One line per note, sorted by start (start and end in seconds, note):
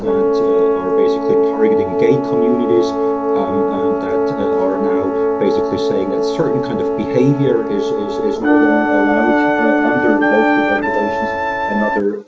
0.00 8.40 A3
0.00 8.40 C#4
0.00 12.00 A4
0.00 8.40 E5
8.40 10.80 D4
8.40 10.83 D4
8.40 10.20 F#5
10.20 10.80 G5
10.80 12.00 C#4
10.80 12.00 E4
10.80 12.00 A5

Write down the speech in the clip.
that uh, are basically targeting gay communities. Um, that uh, are now basically saying that certain kind of behavior is, is, is no longer allowed uh, under local regulations. Another